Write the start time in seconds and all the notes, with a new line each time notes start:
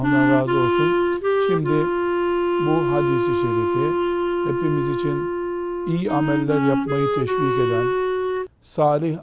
0.02 D4
0.45 F4
1.20 G4
1.62 F4
6.05 D#4
6.45 C#4
6.86 G#4
7.24 F#4